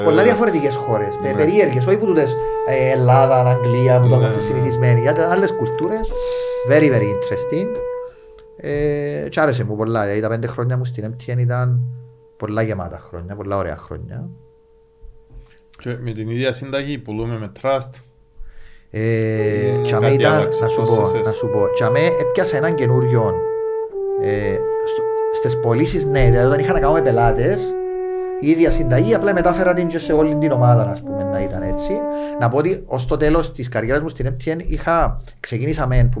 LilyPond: \new Staff \with { instrumentName = "horn" } { \time 4/4 \tempo 4 = 59 gis'2 a'4 b'4 | a'2 b'2 | a'1~ | a'1~ |
a'2. gis'4 | a'4 b'4 a'4. g'8 | a'4. g'4. fis'4 | e'4. d'4 cis'8 d'4 | }